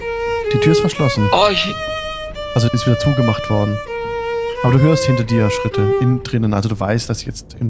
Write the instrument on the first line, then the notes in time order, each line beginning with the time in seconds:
violin
0.00 A#4
0.44 G#4
0.94 C#5
1.16 B4
1.37 D#5
2.34 D5
3.86 A#4
4.55 B4
4.76 C5
5.28 B4
5.71 G4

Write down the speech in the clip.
Die Tür ist verschlossen, Oh, ich, also ist wieder zugemacht worden. Aber du hörst hinter dir Schritte innen drinnen, also du weißt, dass sie jetzt in